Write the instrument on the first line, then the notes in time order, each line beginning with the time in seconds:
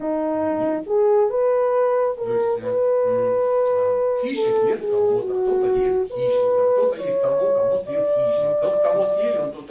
horn
0.00 D#4
0.86 G#4
1.30 B4
2.17 A#4
2.62 B4
4.34 A4
4.79 G#4
5.21 F#4
6.09 B4
6.97 C#5
7.86 D5